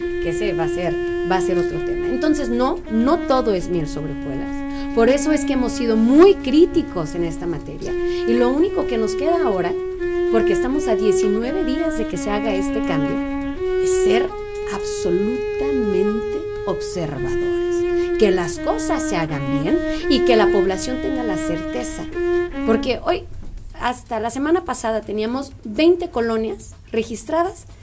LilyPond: \new Staff \with { instrumentName = "viola" } { \time 4/4 \tempo 4 = 84 f'1 | dis'4 cis'2.~ | cis'2. f'4 | fis'2 f'4 fis'4 |
dis'4 cis'2 fis'4 | gis'1 | f'2 dis'4 cis'8 dis'8 | f'4 dis'2 f'8 cis'8 | }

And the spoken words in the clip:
que ese va a ser, va a ser otro tema. Entonces, no, no todo es miel sobre hojuelas. Por eso es que hemos sido muy críticos en esta materia. Y lo único que nos queda ahora, porque estamos a 19 días de que se haga este cambio, es ser absolutamente observadores. Que las cosas se hagan bien y que la población tenga la certeza. Porque hoy hasta la semana pasada teníamos 20 colonias registradas